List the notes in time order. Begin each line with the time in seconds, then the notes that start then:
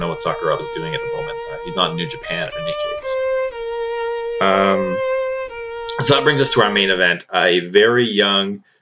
0.00 A#4
2.23 D#5
2.51 D5
3.02 C5
3.51 A#4
4.49 C5
5.49 A#4